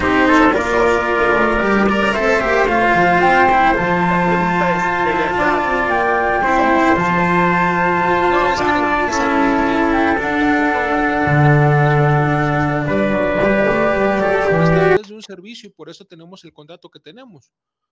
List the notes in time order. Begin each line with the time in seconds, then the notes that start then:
0.00 C4 D#4 G4 C5
0.27 A4
0.52 A#3 F4 A#4 D5
1.35 A3
1.60 G3 G4
1.88 A#4 D5
2.12 C4 A4 C5 E5
2.40 A#3 G4
2.66 A3 F4 F5
2.94 F3
3.20 C4 G5
3.51 E4
3.74 F3 F4 A5
4.82 F4
5.07 E4
5.36 D4 D5
5.63 C4
5.87 A#3 G5
6.41 C4 E4 C5
6.96 F3 F4 A5
8.02 F4
8.56 D4 D5
9.08 C#4 E4 A4
9.92 G5
10.18 D4 F#5
11.26 D3
12.84 G3 B4 D5
13.11 F#3
13.39 G3 G4
13.69 A3
13.93 G3
14.18 F#3 A4
14.46 E3 G4
14.72 F#4